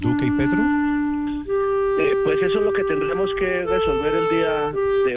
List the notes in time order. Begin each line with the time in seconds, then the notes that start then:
0.00 D4
1.45 G4
3.64 A4
4.73 G4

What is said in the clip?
Duque y Petro? Eh, pues eso es lo que tendremos que resolver el día de